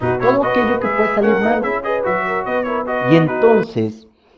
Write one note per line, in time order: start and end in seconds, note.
0.00 0.41 B2
0.00 0.19 D#4
0.00 0.40 F#4
0.00 0.20 B4
0.20 0.40 E4
0.20 0.40 C#5
0.40 0.61 B3
0.40 0.81 F#4
0.40 1.21 B4
0.40 0.82 D#5
0.62 0.82 A#3
0.81 1.20 G#3
0.81 1.21 G#4
0.81 1.22 E5
1.20 1.41 A#3
1.20 1.41 C#4
1.20 1.60 A#4
1.20 1.62 F#5
1.41 1.63 B3
1.41 1.62 D#4
1.60 2.04 C#4
1.60 1.83 E4
1.60 1.81 G#4
1.60 1.82 E5
1.83 2.03 G#4
1.83 2.25 B4
1.83 2.03 D#5
2.03 2.46 F#3
2.03 2.64 F#4
2.03 2.45 E5
2.27 2.45 A#4
2.45 3.46 B3
2.45 2.65 B4
2.45 2.63 D#5
2.63 2.85 E4
2.63 2.86 A#4
2.63 2.83 C#5
2.86 3.27 F#4
2.86 3.25 B4
2.86 3.26 D#5
3.25 3.63 D#4
3.25 3.63 F#4
3.25 3.63 B4
3.46 3.63 A3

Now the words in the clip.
todo aquello que puede salir mal. Y entonces